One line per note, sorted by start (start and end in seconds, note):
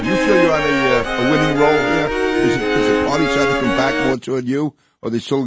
0.00 0.55 C4
0.00 0.51 D#4
0.00 0.53 C5
0.00 0.50 G#5
0.50 1.04 A#3
0.50 1.03 A#4
0.50 1.05 C#5
0.50 1.02 G5
1.03 1.55 C4
1.03 2.07 G#4
1.03 1.57 D#5
1.03 1.55 F#5
1.55 2.05 D4
1.55 2.58 A#4
1.55 2.07 F5
2.05 2.57 D#4
2.05 2.33 F#4
2.05 3.11 F#5
2.33 2.57 F4
2.57 3.12 C4
2.57 3.09 D#4
2.57 3.10 G#4
3.11 3.64 C#4
3.11 3.62 G#4
3.11 4.14 C#5
3.11 3.62 F5
3.62 4.14 A#3
3.62 3.86 C#4
3.62 4.14 F#5
3.86 4.12 D#4